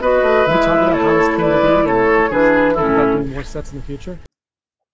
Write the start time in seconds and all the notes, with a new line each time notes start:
0.00 B3 F#4 B4 D#5
0.22 A3
0.46 G#3 E4 E5
0.92 A3 A4 C#5
1.37 B4 D5
1.61 G#3
1.83 A3 A4 C#5
2.30 E3 D4 G#4 B4
2.74 C#4 E4 A4
2.80 A2